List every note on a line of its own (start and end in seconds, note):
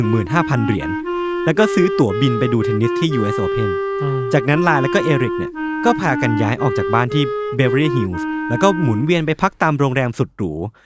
0.00 0.25 F4
0.25 0.50 D#4
0.50 0.76 C#4
0.77 1.02 D#4
1.02 1.54 F4
1.54 2.05 G4
2.05 2.56 G#4
2.57 2.80 G4
2.80 3.06 F4
3.08 4.49 G4
4.52 5.51 F4
5.51 6.02 D#4
6.02 6.53 D4
6.56 7.06 G4
7.06 7.57 G#4
7.57 7.80 G4
7.80 8.06 F4
8.09 9.12 D#4